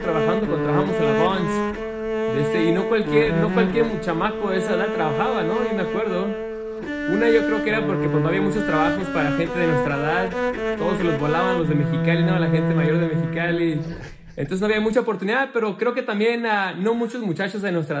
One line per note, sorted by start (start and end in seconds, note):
0.00 0.44 A3
0.45 0.87 D3
0.87 1.30 A3
1.30 1.74 G#3
1.75 3.04 A3
3.04 3.26 D3
3.27 3.48 E3
3.48 3.70 F#3
3.70 3.89 D3
3.89 6.82 A3
6.86 7.70 D4
7.70 8.56 D3
8.56 8.99 D4
9.02 9.45 C#4
9.47 9.90 B3
9.91 10.32 A#3
10.32 10.53 B3
10.56 10.77 A3
10.77 10.99 G#3
11.02 11.19 A3
11.19 11.62 B3
11.63 13.91 E3